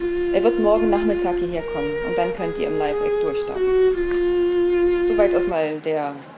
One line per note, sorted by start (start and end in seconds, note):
0.00 1.58 F4
1.58 2.37 A#4
2.37 3.55 G#4
3.55 3.94 F#4
3.94 5.52 F4